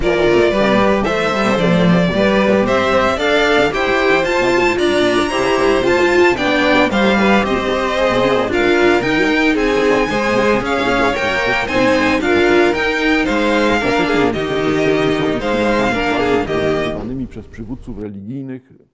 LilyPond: <<
  \new Staff \with { instrumentName = "violin" } { \time 4/4 \tempo 4 = 113 d''2 e''4 d''4~ | d''4 e''4 f''4 g''4 | a''4 ais''2 a''4 | g''4 f''4 dis''2 |
f''4 g''4 gis''2 | f''4 g''4 gis''4 f''4 | g''4 f''2 dis''4~ | dis''4 f''2 dis''4 | }
  \new Staff \with { instrumentName = "violin" } { \time 4/4 ais'4 b'4 c''2 | b'4 c''4 d''4 c''4~ | c''4 d''4 c''2 | d''4 c''8 b'8 c''2 |
ais'2 gis'4 c''4 | cis''2 c''4 ais'4~ | ais'4 c''4 ais'8 gis'8 g'4~ | g'4 c''4 ais'8 gis'8 g'4 | }
  \new Staff \with { instrumentName = "viola" } { \time 4/4 f'4 g'4 a'2 | g'2 a'4 g'4 | f'2 g'4 f'4 | d'4 g'2 gis'4 |
f'4 dis'2 gis'4~ | gis'4 ais'4 dis'4 f'4 | dis'2 d'4 dis'4~ | dis'2 d'4 ais4 | }
  \new Staff \with { instrumentName = "cello" } { \time 4/4 ais8 a8 g4 a8 g8 f4 | g4 c'4 d'4 e'4 | f'4 d'4 e'4 f'4 | b4 g4 c'2 |
d'4 dis'4 c'4 gis4 | cis'4 ais4 c'4 d'4 | dis'4 gis4 ais4 dis4~ | dis4 gis4 ais4 dis4 | }
>>